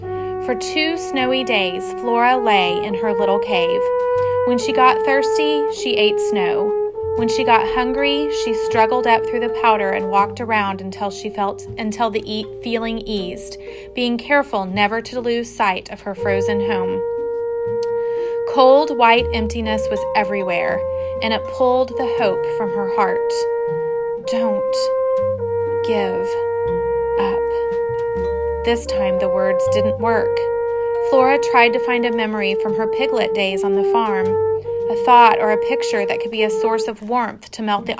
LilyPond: \new Staff \with { instrumentName = "horn" } { \time 4/4 \tempo 4 = 52 fis'2 gis'8 ais'8 b'4 | a'4 gis'4 a'2~ | a'4 g'2.~ | g'2 ais'2~ |
ais'4 c''2 ais'4~ | ais'4 c''4 ais'2~ | ais'4 c''4 ais'2 | a'4 g'8 a'8 ais'4. a'8 | }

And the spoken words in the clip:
For two snowy days, Flora lay in her little cave. When she got thirsty, she ate snow. When she got hungry, she struggled up through the powder and walked around until she felt until the eat feeling eased, being careful never to lose sight of her frozen home. Cold white emptiness was everywhere, and it pulled the hope from her heart. Don't give up. This time the words didn't work. Flora tried to find a memory from her piglet days on the farm, a thought or a picture that could be a source of warmth to melt the